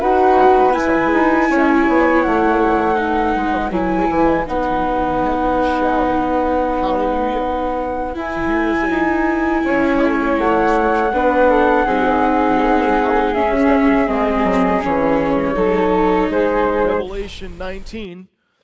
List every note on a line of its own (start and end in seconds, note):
0.00 0.73 D#4
0.00 0.72 F#4
0.00 1.48 B4
0.00 0.73 F#5
0.72 2.94 E4
0.72 1.10 E4
0.72 2.22 G#5
1.13 1.50 D#4
1.50 1.87 C#4
1.50 2.97 C#5
1.88 2.25 B3
2.22 3.35 A3
2.22 3.70 F#5
2.94 3.69 D#4
2.94 9.64 B4
3.35 3.70 G#3
3.70 4.07 F#3
3.70 4.46 E4
3.70 4.46 G#5
4.09 4.46 E3
4.46 8.15 B3
4.46 8.14 D#4
4.46 8.17 F#5
8.14 11.10 E4
8.14 8.89 E4
8.14 10.38 G#5
8.89 9.63 D#4
9.63 10.37 C#4
9.63 11.12 C#5
10.38 11.12 A3
10.38 13.34 F#5
11.12 11.85 B3
11.12 11.86 D4
11.12 11.50 B4
11.50 11.85 A4
11.85 13.33 C4
11.85 13.34 D#4
11.85 15.55 G#4
13.34 14.06 C#4
13.34 14.08 C#4
13.34 14.08 E5
14.06 14.43 G#3
14.06 14.81 C4
14.06 14.82 D#5
14.43 14.80 F#3
14.81 15.55 E3
14.81 15.54 C#4
14.81 16.31 C#5
15.54 16.29 F#3
15.54 17.02 D#4
15.54 16.30 A4
16.29 17.03 G#3
16.29 17.05 G#4
16.29 17.05 C5